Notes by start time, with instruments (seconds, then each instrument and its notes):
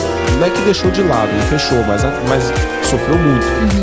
0.00 tuba A#3, viola F4, clarinet C#5
0.07 oboe A#4
0.75 tuba C4, viola D#4, oboe G#4, clarinet D#5
1.48 viola C#4, tuba C#4, clarinet F5
2.23 tuba A#3, oboe A#4, clarinet G5
2.55 viola D#4, oboe C5
2.95 viola F4, oboe D5, clarinet G#5